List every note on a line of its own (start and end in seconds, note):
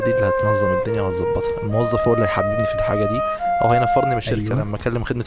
0.00 0.85 C5
0.85 1.69 A#4
1.69 3.37 D#5
3.37 4.22 F5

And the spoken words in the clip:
دي اللي هتنظم الدنيا وهتظبطها. الموظف هو اللي هيحببني في الحاجة دي. أو هينفرني من الشركة. أيوة. لما أكلم خدمة